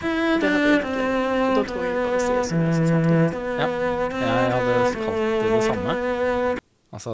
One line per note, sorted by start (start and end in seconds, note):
0.01 0.40 E4
0.40 0.81 D4
0.82 1.64 C4
1.67 2.49 B3
2.50 3.31 E3
3.31 4.11 B3
4.11 4.51 C4
4.51 4.92 B3
4.94 5.73 A3
5.73 6.56 B3